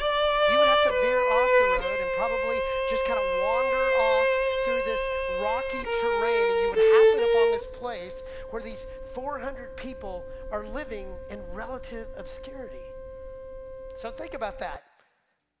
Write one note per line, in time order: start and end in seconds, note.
0.00 0.89 D5
0.89 1.79 B4
1.80 5.83 C5
5.84 6.74 A#4
6.74 7.17 A4
7.17 7.60 A#4
7.60 14.76 C5